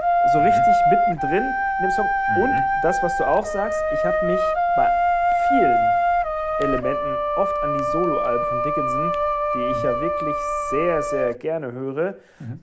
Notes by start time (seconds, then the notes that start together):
0.00 F5
1.16 G5
3.43 D#5
4.55 F5
6.23 D#5
6.81 D5